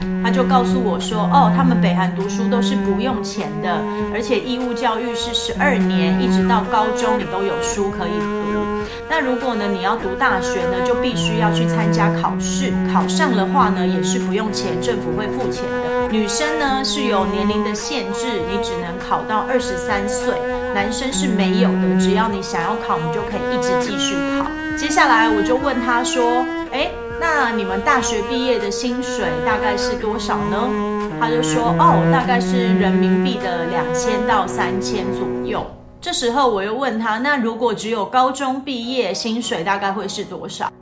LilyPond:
\new Staff \with { instrumentName = "cello" } { \time 4/4 \tempo 4 = 54 fis4 f4 g4 gis4 | ais4 fis4 b8 ais8 gis4 | ais4 b4 e4 fis4~ | fis4 b,4 b8 ais8 gis4 |
ais4 b2 fis4 | ais4 b8 cis'8 dis'4 e'4 | ais2 b4 gis4 | dis8 e8 fis4 b4 b,4 | }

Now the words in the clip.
他就告诉我说：“哦，他们北韩读书都是不用钱的，而且义务教育是十二年，一直到高中你都有书可以读。那如果呢，你要读大学呢，就必须要去参加考试，考上的话呢，也是不用钱，政府会付钱的。女生呢是有年龄的限制，你只能考到二十三岁，男生是没有的，只要你想要考，你就可以一直继续考。接下来我就问他说：‘诶……’那你们大学毕业的薪水大概是多少呢？他就说，哦，大概是人民币的两千到三千左右。这时候我又问他，那如果只有高中毕业，薪水大概会是多少？